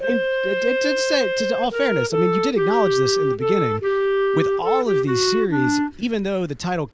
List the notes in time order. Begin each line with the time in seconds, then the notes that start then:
0.00 C5
1.71 A#4
2.10 A4
2.54 G4
3.38 A4
3.81 G4
4.62 A4
4.85 G4
5.05 F#4
5.48 D4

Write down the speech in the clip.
and to say, to all fairness, I mean, you did acknowledge this in the beginning. With all of these series, even though the title